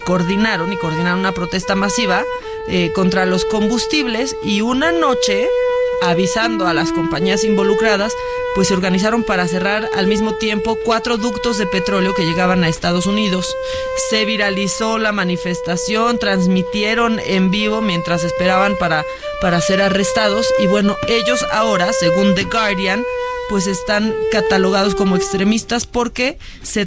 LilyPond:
\new Staff \with { instrumentName = "violin" } { \time 4/4 \tempo 4 = 75 ais'2 b'4 a'4~ | a'2 b'2 | e'4 a'4 b'4 a'4~ | a'2 b'2 |
c''2. b'4~ | b'2 c''2 | d''4 c''4 d''4 c''4 | b'2 a'4 g'4 | }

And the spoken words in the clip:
coordinaron y coordinaron una protesta masiva eh, contra los combustibles y una noche avisando a las compañías involucradas, pues se organizaron para cerrar al mismo tiempo cuatro ductos de petróleo que llegaban a Estados Unidos. Se viralizó la manifestación, transmitieron en vivo mientras esperaban para, para ser arrestados y bueno, ellos ahora, según The Guardian, pues están catalogados como extremistas porque se